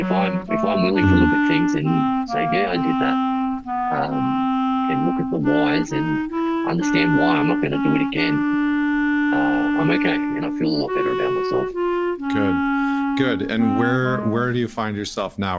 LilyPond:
\new Staff \with { instrumentName = "clarinet" } { \time 4/4 \tempo 4 = 133 fis4 a4 d'2 | c'4 ais4 c'2 | b4 c'2. | d'4 dis'4 e'4 d'4~ |
d'4 cis'4 d'2~ | d'1 | fis'2 f'4 cis'4~ | cis'2 c'4 gis4 | }